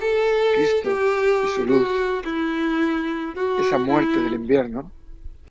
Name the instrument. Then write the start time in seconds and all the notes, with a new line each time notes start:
violin
0.00 A4
0.83 G4
1.67 F#4
2.24 E4
3.35 F#4
3.88 E4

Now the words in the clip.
Cristo y su luz, esa muerte del invierno,